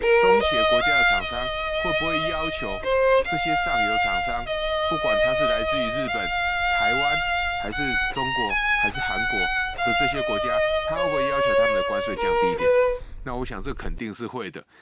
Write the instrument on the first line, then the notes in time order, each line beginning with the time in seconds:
violin
0.01 A#4
0.40 D#5
0.81 F5
1.20 D#5
2.83 C5
3.24 F5
4.45 D#5
6.07 F5
7.72 F#5
8.15 A#5
8.49 G#5
8.94 F#5
9.77 F5
10.14 D#5
10.95 C#5
12.16 A#4
12.58 B4